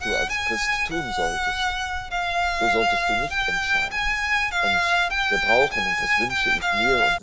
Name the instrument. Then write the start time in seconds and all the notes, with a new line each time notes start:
violin
0.00 F#5
0.29 G#5
0.91 F#5
2.10 F5
3.30 G5
3.91 G#5
4.51 F5
5.10 G5
5.71 G#5
6.29 G5
6.61 F5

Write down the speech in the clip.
du als Christ tun solltest. So solltest du nicht entscheiden. Und wir brauchen, und das wünsche ich mir und